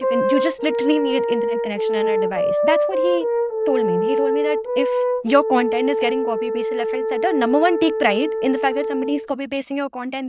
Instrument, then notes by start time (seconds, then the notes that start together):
horn
0.00 C5
0.58 A#4
1.74 A4
2.33 D5
2.91 C5
3.20 A#4
3.49 A4
4.64 B4
5.25 A4